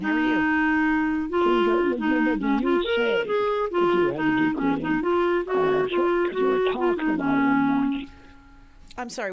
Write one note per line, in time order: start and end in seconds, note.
0.00 1.29 D#4
1.29 1.94 F4
1.97 2.38 D#4
2.38 2.60 C#4
2.62 2.83 F4
2.83 3.26 A#4
3.26 3.69 G#4
3.70 4.14 F4
4.14 4.55 D#4
4.55 4.76 C#4
4.81 5.01 D#4
5.01 5.45 F4
5.45 5.89 F#4
5.89 6.31 F4
6.31 6.74 F#4
6.77 6.96 F4
6.96 7.16 D#4
7.16 8.03 C#4